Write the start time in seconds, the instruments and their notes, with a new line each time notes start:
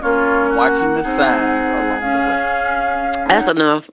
0.00 bassoon A#3, clarinet C#4, oboe F4, flute C#5
0.49 oboe F#4, flute F#5
1.00 bassoon C4, clarinet D#4, oboe G#4
2.00 bassoon C#4, clarinet C#4, flute F5
3.26 clarinet D#4, flute F#5